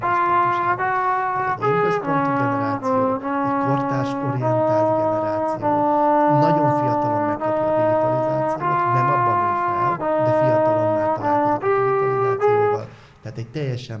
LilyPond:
\new Staff \with { instrumentName = "trombone" } { \time 4/4 \tempo 4 = 150 f'2 fis'2 | gis'4 cis'2 c'4 | cis'2. dis'4~ | dis'2 d'2~ |
d'2~ d'8 dis'4.~ | dis'4. f'2~ f'8~ | f'4 dis'2. | d'4 g'2 gis'4 | }